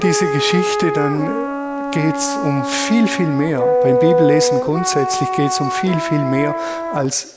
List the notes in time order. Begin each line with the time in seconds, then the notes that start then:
0.00 G#4
1.16 C#4
3.52 B3
4.70 F#4
5.86 E4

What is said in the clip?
diese Geschichte, dann geht es um viel, viel mehr. Beim Bibellesen grundsätzlich geht es um viel, viel mehr als